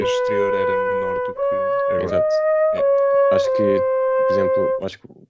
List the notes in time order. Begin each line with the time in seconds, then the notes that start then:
0.00 B4
1.36 C#5
2.08 D#5
2.76 C#5
3.43 C5